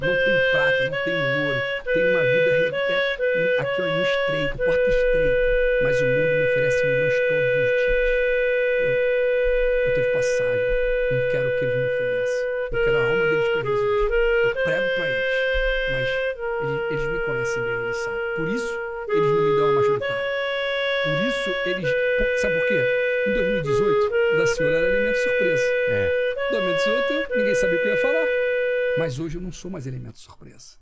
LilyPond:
\new Staff \with { instrumentName = "clarinet" } { \time 4/4 \tempo 4 = 66 c''4 cis''4 b'4 cis''8 b'8 | cis''4 b'2.~ | b'1~ | b'2 ais'4 gis'8 ais'8 |
c''2 ais'2~ | ais'4 gis'4 cis''2 | b'2 gis'8 ais'8 b'4~ | b'4 cis''4 b'2 | }